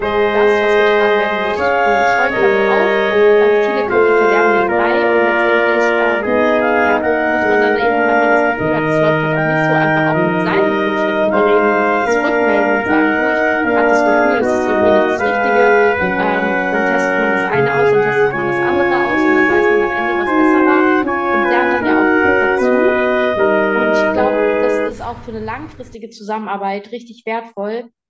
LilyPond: <<
  \new Staff \with { instrumentName = "clarinet" } { \time 4/4 \tempo 4 = 77 dis''2 f''4 dis''4~ | dis''4 f''4 d''2 | dis''8 f''8 fis''4 f''4 dis''4 | g''4 dis''4. f''4.~ |
f''8 fis''4 f''4 dis''4 f''8~ | f''8 fis''2 f''8 fis''8 gis''8~ | gis''2~ gis''8 fis''8 gis''4 | fis''4 dis''2 b'4 | }
  \new Staff \with { instrumentName = "trumpet" } { \time 4/4 c''2 cis''2~ | cis''4 c''4 ais'2 | gis'4 ais'2.~ | ais'2~ ais'8 c''4 ais'8~ |
ais'2 gis'8 fis'4 b'8~ | b'4. ais'4 gis'4 cis''8~ | cis''2 c''4 cis''8 b'8 | ais'4 b'4 ais'4 gis'4 | }
  \new Staff \with { instrumentName = "horn" } { \time 4/4 gis'2. ais'4 | gis'4 f'2. | dis'2 d'4 dis'4~ | dis'2.~ dis'8 d'8~ |
d'8 dis'4 d'4 dis'4 gis'8~ | gis'8 cis'2 gis'4 f'8~ | f'8 fis'8 gis'8 f'8 fis'4 f'4 | fis'2 dis'2 | }
  \new Staff \with { instrumentName = "tuba" } { \time 4/4 gis2 cis'4 g4 | gis4 a4 ais2 | b4 ais8 gis8 ais4 dis4~ | dis4 f8 g4 gis4 ais8~ |
ais8 dis'4 ais4 b8 ais8 gis8~ | gis8 fis2 cis4. | cis'8 dis'8 f'4 dis'4 cis'4 | dis'8 cis'8 b4 g4 gis4 | }
>>